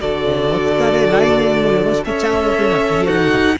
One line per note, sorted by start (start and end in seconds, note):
0.00 2.05 D3
0.00 2.04 F#4
0.00 2.05 A4
0.00 2.03 D5
2.04 3.06 C#4
2.04 3.57 A4
2.04 3.04 C#5
2.04 3.06 E5
3.04 3.57 D#4
3.04 3.55 F#4
3.04 3.57 F#5